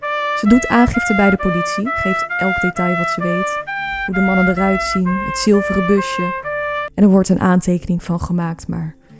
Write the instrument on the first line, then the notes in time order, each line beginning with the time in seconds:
trumpet
0.01 D5
0.45 E5
0.92 F5
1.38 D5
1.85 E5
2.29 F5
2.75 E5
3.19 D5
3.66 G5
4.12 F5
4.55 E5
5.05 C5
5.52 D5
5.97 C5
6.43 D5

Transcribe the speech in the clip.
Ze doet aangifte bij de politie, geeft elk detail wat ze weet. Hoe de mannen eruit zien, het zilveren busje. En er wordt een aantekening van gemaakt, maar